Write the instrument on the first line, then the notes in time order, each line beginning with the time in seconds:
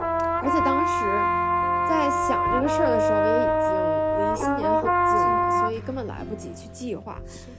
trombone
0.00 E4
0.44 F4
2.64 D#4
4.41 C#4
4.61 D#4
4.85 F4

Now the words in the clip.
而且当时在想这个事儿的时候，也已经离新年很近了，所以根本来不及去计划，